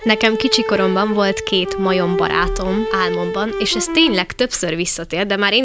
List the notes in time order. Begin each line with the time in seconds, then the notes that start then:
0.00 A4
1.62 G4
2.65 A4
3.49 G4
3.71 F4
3.86 E4